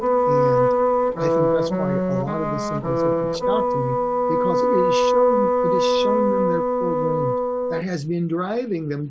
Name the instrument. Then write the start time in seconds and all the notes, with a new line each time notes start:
bassoon
0.00 B3
1.15 E3
1.69 F#3
2.25 G#3
2.81 E3
3.39 B3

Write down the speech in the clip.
and I think that's why a lot of the singles have reached out to me because it has shown it has shown them their core wounds that has been driving them